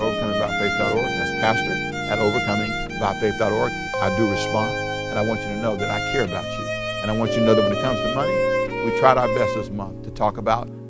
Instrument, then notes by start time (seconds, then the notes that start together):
violin
0.00 D#5
0.48 F5
0.95 G5
1.92 F5
2.89 G5
5.78 F5
6.27 D#5
7.26 D5
7.72 D#5
8.19 C5
8.69 A#4
9.20 C5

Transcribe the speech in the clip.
overcomingbyfaith.org. That's pastor at overcomingbyfaith.org. I do respond, and I want you to know that I care about you. And I want you to know that when it comes to money, we tried our best this month to talk about